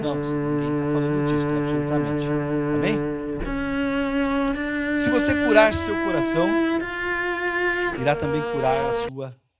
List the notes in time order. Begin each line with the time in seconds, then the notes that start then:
0.00 D3
3.45 C#4
4.54 D4
5.68 E4
6.80 F4
7.96 A#3